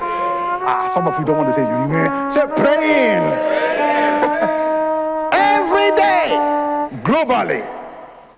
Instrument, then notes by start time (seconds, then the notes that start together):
trombone
0.00 F4
0.60 F#4
1.26 D#4
1.91 C#4
2.49 D#4
3.77 D4
4.39 D#4
5.35 D4
5.69 D#4
6.27 D4